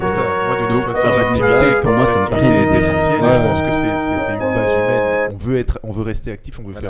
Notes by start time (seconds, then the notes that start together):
0.00 F#3 F#4 A#4 C#5
0.93 B3 B4 D#5
1.37 G#3 G#4 F5
1.83 A#3 F4 A#4 D5
2.31 D#3 D#4 D#5
3.22 G5
3.68 D#4
4.16 C#4
4.38 C4 C5 G#5
4.62 G#3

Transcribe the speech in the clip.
C'est ouais. ça. Moi, de Donc, toute façon, le revenu de l'activité, base, pour moi, ça me paraît est essentielle. Ouais, et je pense que c'est une base humaine. On veut être, on veut rester actif, on veut Voilà.